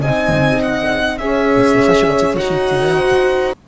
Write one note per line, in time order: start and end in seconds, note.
0.00 1.19 C4
0.00 1.20 D#4
0.00 1.18 D#5
0.00 0.61 G#5
0.62 1.18 F#5
1.18 2.36 C#4
1.18 2.36 G#4
1.18 2.96 C#5
1.18 2.35 E5
2.36 3.53 D#4
2.36 3.53 F#4
2.36 3.53 F#5
2.96 3.53 C5